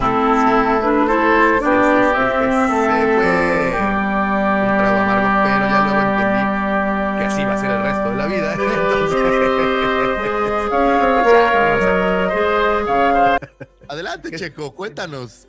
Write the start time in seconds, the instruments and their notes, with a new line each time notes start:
0.00 bassoon A3, clarinet C4, oboe E4, flute A4
0.81 clarinet D4, flute B4
1.07 clarinet E4, oboe A4, flute C5
1.58 bassoon B3, clarinet D4, oboe G4, flute D5
2.14 bassoon C4, clarinet C4, flute E5
2.68 bassoon A3, oboe A4
3.21 bassoon F3, flute D5
3.71 clarinet B3, oboe G4
3.77 bassoon G3
8.57 clarinet G4, oboe B4
9.08 bassoon C4, oboe C5, flute D#5
10.17 bassoon G#3, clarinet G#4
10.70 bassoon C#4, oboe C#5, flute F5
10.99 bassoon C4
11.23 bassoon A#3, clarinet A#4
11.53 bassoon G#3
11.78 bassoon F#3, flute D#5
12.28 bassoon G#3, clarinet G#4, oboe C5
12.86 bassoon C#3, oboe C#5, flute F5
13.14 oboe C5